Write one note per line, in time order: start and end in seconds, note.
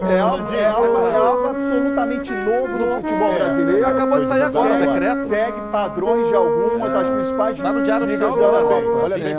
0.00 0.36 F#3
0.36 0.74 G#3
0.75 1.11 A#3
1.11 1.49 B3
1.49 2.25 C#4
2.26 2.63 F#4
2.63 3.01 F4
3.02 3.40 D#4
3.40 3.78 C#4
3.78 4.53 C4
4.53 5.27 C#4
5.27 6.03 G#3
6.03 6.79 A#3
6.80 7.56 C4
7.56 8.32 C#4
8.32 9.08 A#3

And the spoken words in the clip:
É, algo, é, algo, é algo absolutamente novo, no futebol é. brasileiro. Acabou de sair agora, segue, decreto. Segue padrões de algumas das principais Está no Diário Oficial Olha bem, olha bem o